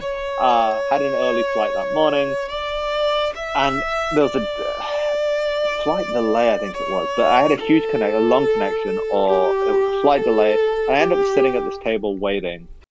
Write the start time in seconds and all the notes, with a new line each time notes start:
0.00 C#5
2.49 D5
3.35 E5
4.21 D5
6.73 C#5
7.59 A4
9.27 G4
10.16 A4
10.97 G4